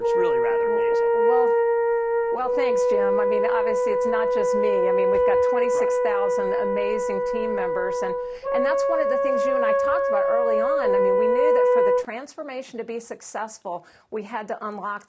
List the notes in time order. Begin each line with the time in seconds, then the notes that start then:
0.00 A#4
2.44 B4
8.42 C#5
10.82 B4